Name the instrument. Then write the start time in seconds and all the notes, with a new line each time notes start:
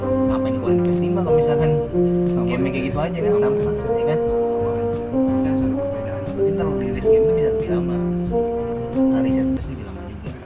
tuba
0.01 C4
0.64 F3
1.25 A#3
1.92 F3
2.56 F#3
3.19 G#3
3.83 A#3
5.12 C4
5.73 C#4
6.36 G3
7.02 A3
7.67 F3
8.31 A#3
8.94 C4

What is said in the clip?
ngapain dikeluarin di PS5 kalau misalkan Sama game kayak gitu aja kan Sama sama, aja. ya kan? Sama aja. Saya ada di rilis game itu bisa lebih lama. Nah, riset pasti lebih lama juga.